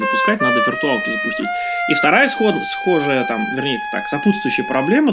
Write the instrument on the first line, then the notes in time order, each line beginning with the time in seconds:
trumpet
0.00 C5
0.39 D5
0.70 D#5
1.42 F5
2.15 G5
3.56 G#5